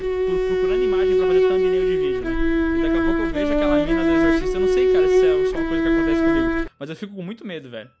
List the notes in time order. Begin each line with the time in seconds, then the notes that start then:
0.00 F#4
2.23 E4
3.33 D4
3.87 E4
4.40 F#4
5.55 E4